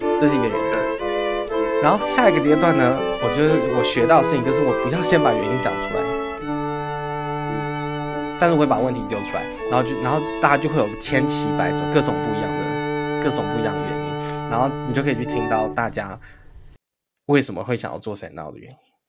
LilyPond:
<<
  \new Staff \with { instrumentName = "violin" } { \time 4/4 \tempo 4 = 122 a'8 b'8 c''4 d''4 c''4 | d''4 e''4 d''4 c''4 | b'4 c''4 d''4 e''4~ | e''4 fis''2.~ |
fis''2~ fis''8 gis''4 a''8~ | a''2~ a''8 fis''4.~ | fis''1~ | fis''2. a''4 | }
  \new Staff \with { instrumentName = "viola" } { \time 4/4 f'8 g'8 a'4 b'4 a'4 | g'8 f'8 e'4 a'8 b'8 e'8 fis'8 | gis'4 a'8 g'8 fis'4 b'4 | a'1~ |
a'2~ a'8 b'4 cis''8~ | cis''2~ cis''8 a'4.~ | a'1~ | a'1 | }
  \new Staff \with { instrumentName = "saxophone" } { \time 4/4 d'4 e'4 f'4 e'4 | d'4 c'4. b8 c'8 d'8 | e'2 d'2 | cis'4 d'2.~ |
d'2.~ d'8 e'8~ | e'2~ e'8 d'4.~ | d'1~ | d'2. fis'4 | }
  \new Staff \with { instrumentName = "tuba" } { \time 4/4 d'4 a4 gis4 a4 | b4 c'4 fis8 gis8 a4 | e4 a4 b8 a8 g4 | a4 d2.~ |
d8 d'4 c'4 b4 a8~ | a2~ a8 d4.~ | d1~ | d2. d'4 | }
>>